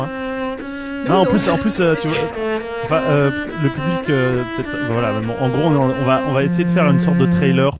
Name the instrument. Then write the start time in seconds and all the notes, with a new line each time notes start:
cello
0.00 C4
0.60 C#4
1.76 A#3
2.34 A3
2.60 A#3
2.89 C4
3.20 D4
3.50 E4
3.77 C4
4.04 F4
4.36 E4
4.64 D4
4.94 C4
5.24 A#3
5.81 C4
6.39 F3